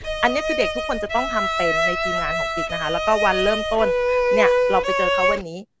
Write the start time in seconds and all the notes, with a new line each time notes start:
0.03 D#5
1.09 E5
2.69 D#5
3.78 B4
4.83 C#5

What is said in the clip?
อันนี้คือเด็กทุกคนจะต้องทำเป็นในทีมงานของกิ๊กนะคะ แล้วก็วันเริ่มต้นเนี่ยเราไปเจอเขาวันนี้